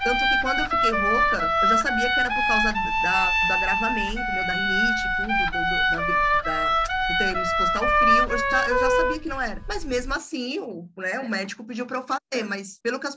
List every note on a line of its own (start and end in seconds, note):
0.00 0.45 G5
0.45 0.68 F#5
0.69 0.92 E5
0.92 1.37 D5
1.38 1.84 E5
1.86 2.28 F#5
2.28 2.74 G#5
2.74 4.11 A5
4.15 5.27 F#5
5.27 5.50 G5
5.52 5.97 F#5
5.97 6.43 D5
6.43 6.88 E5
6.88 7.33 F#5
7.33 7.79 E5
7.80 8.26 D5
8.28 8.70 C#5
8.70 9.15 B4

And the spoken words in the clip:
Tanto que quando eu fiquei rouca, eu já sabia que era por causa da, do agravamento meu da rinite, tudo, do, do, da, da de ter me exposto ao frio, eu já, eu já sabia que não era. Mas mesmo assim, o, né, o médico pediu para eu fazer, mas pelo que as